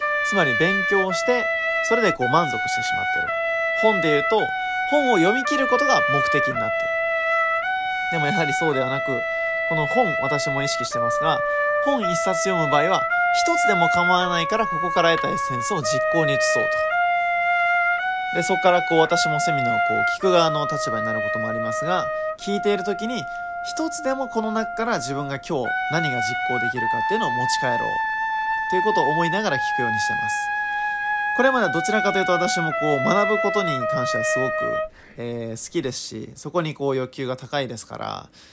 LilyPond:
\new Staff \with { instrumentName = "trumpet" } { \time 4/4 \tempo 4 = 55 d''4 e''4 fis''4 e''4 | fis''4 d''4 e''4 fis''4 | e''2 d''4 e''4 | f''4 cis''4. dis''4 f''8~ |
f''8 fis''4 f''4 dis''4.~ | dis''8 f''2. fis''8~ | fis''8 a''2~ a''8 gis''4~ | gis''4 fis''4 e''4 dis''4 | }